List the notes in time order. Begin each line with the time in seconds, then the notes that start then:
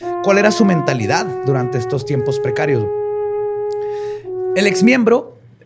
0.01 F4
0.99 F#4
1.99 G#4
4.24 F#4